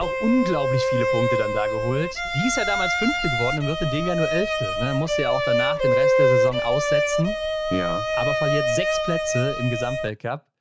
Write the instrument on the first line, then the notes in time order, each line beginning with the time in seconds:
violin
0.01 C5
2.15 F5
3.60 D#5
5.07 D5
5.79 C5
6.52 D5
7.24 D#5